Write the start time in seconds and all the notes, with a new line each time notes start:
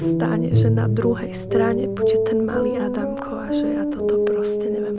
0.00 E3
0.50 A2
1.00 F#3
1.49 G3
1.98 A3
2.52 B3
2.99 C#4
3.47 D4
3.98 G#3